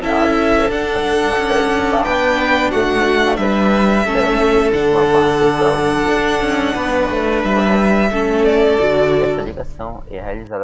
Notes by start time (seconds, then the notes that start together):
0.00 C#4 E4 A4 E5
0.69 D4 F#5
1.37 C#4
2.03 B3 B4 G5
2.70 A3 F#4 F#5
3.36 G3 B4 E5
4.04 A3 C#4 A4
4.72 D3 D4 F#5
6.07 D4
6.41 C#4
6.74 B3 B4
7.10 A3
7.44 G3 E5
8.10 A3 C#4 A4
8.44 D5
8.79 D3 F#4